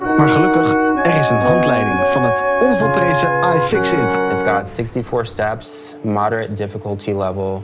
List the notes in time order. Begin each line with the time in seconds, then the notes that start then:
0.00 D#4 F#4 A#4 F#5
0.94 C#4 D#5 G#5
1.41 B3
1.88 C#4 C#5
2.79 C#3 F4
3.26 B4
3.72 F#3 C#4 A#4 F#5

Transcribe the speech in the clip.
Maar gelukkig, er is een handleiding van het onvolprezen iFixit. It's got 64 steps, moderate difficulty level.